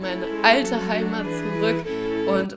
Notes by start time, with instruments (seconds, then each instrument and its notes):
0.00 cello A3, viola C#4, violin E4 A4
0.29 cello G#3
0.61 cello F#3, violin F#4
0.93 viola D4
1.22 cello E3, violin G#4 B4
1.52 viola E4
1.83 cello A2, viola C#4, violin E4 A4